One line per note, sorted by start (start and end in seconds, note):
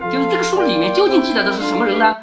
0.00 0.55 F3
0.00 1.07 F4
0.00 0.54 A4
0.00 0.53 F5
0.54 1.07 A#3
0.54 1.07 D5
0.54 1.59 G5
1.07 1.58 C4
1.07 1.62 E4
1.07 1.34 C5
1.36 1.62 A#4
1.58 2.11 D4
1.58 1.88 F4
1.58 1.87 A4
1.58 2.12 F5
1.87 2.13 G4
1.87 2.13 B4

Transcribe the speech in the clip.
就是这个书里面究竟记载的是什么人呢？